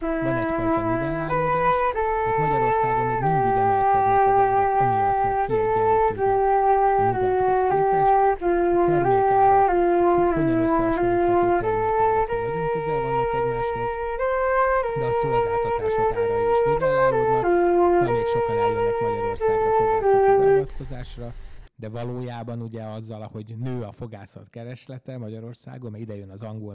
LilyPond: \new Staff \with { instrumentName = "flute" } { \time 4/4 \tempo 4 = 93 e'2 b'4 a'4~ | a'4 g'2.~ | g'8 a'4 g'4. fis'4 | g'4 f'4 g'4 f'4 |
e'4 f'4 a'4 ais'4~ | ais'2 c''4 ais'4~ | ais'8 a'8 ais'4 c''8 a'8 f'4 | ais'2 a'4 g'4 | }